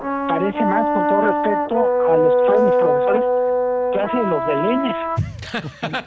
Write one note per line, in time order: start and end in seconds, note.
0.00 0.54 C#4
0.54 1.69 D4
1.72 4.03 B3
4.05 5.19 E4